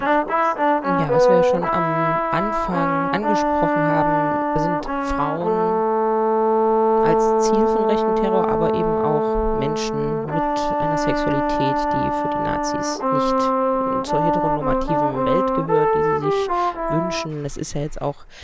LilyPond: \new Staff \with { instrumentName = "trombone" } { \time 4/4 \tempo 4 = 111 d'8 e'8 d'8 cis'8 b4 e'4~ | e'4 cis'4 d'2~ | d'4 cis'4 a2~ | a1~ |
a2. d'4~ | d'1 | c'2 d'4 c'8 d'8 | c'4 a'4 g'8 f'8 e'4 | }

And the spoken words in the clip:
Blick ist. Ja, was wir schon am Anfang angesprochen haben, sind Frauen als Ziel von rechten Terror, aber eben auch Menschen mit einer Sexualität, die für die Nazis nicht zur heteronormativen Welt gehört, die sie sich wünschen. Das ist ja jetzt auch